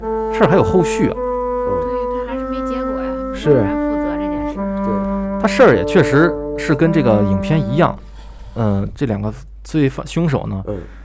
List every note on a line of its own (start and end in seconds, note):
0.00 1.13 A3
1.13 2.26 B3
2.26 3.40 C4
3.42 4.54 D4
4.54 5.67 G3
5.67 6.80 D3
6.82 7.95 G3